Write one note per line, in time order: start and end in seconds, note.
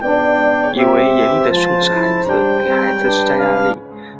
0.00 0.75 B3
0.00 0.73 D4
0.00 0.75 D5
0.00 0.75 G5
0.73 1.49 C4
0.73 1.48 G4
0.73 3.00 C5
0.73 1.50 E5
1.49 2.24 F3
1.49 1.88 F4
1.49 2.25 A5
1.89 2.25 E4
2.25 3.74 G3
2.25 2.62 D4
2.25 3.37 G5
2.63 3.00 C4
3.00 3.74 D4
3.00 3.74 B4
3.37 3.74 F5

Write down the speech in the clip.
以为严厉的训斥孩子，给孩子施加压力，